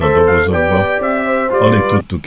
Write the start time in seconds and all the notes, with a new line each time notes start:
0.00 A3 A4 C5 E5
0.26 F5
0.50 B3 G4 D5 G5
0.99 C4 E5
1.25 C5
1.49 G3 F4 D5
1.75 B4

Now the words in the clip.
a dobozokba, alig tudtuk